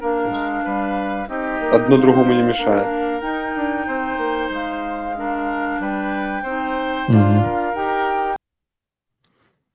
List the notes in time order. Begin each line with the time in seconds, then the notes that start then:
0.00 A#3 D4 A#4 F5
0.29 G#3
0.64 G3 B4
1.27 C4 D#4 G4 D#5
1.59 A#3
1.90 G#3 C5 F5
2.57 A#3 D4 A#4
3.20 D#4 G5
3.55 D4
3.87 C4 C5
4.17 A#3
4.49 G#3 F5
5.15 D4 A#4
5.79 G3 B4 G5
6.42 C4 D#4 C5
7.09 D4 F4 F5
7.42 A#4
7.74 D#4 G4 G5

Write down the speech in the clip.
то есть одно другому не мешает. Угу.